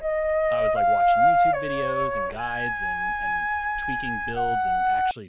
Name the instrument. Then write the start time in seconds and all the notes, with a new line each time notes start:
flute
0.00 D#5
0.75 F5
1.53 C#5
2.37 G#5
4.34 F#5